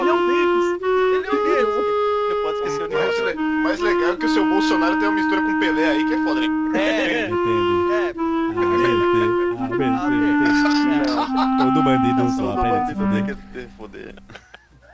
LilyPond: \new Staff \with { instrumentName = "clarinet" } { \time 4/4 \tempo 4 = 144 f'2 fis'4 gis'4~ | gis'2. ais'4 | dis'4 f'4 dis'2~ | dis'1~ |
dis'4. f'2 e'8~ | e'8 f'2~ f'8 c'16 f'16 c'8 | d'2. c'4~ | c'2 b4 g4 | }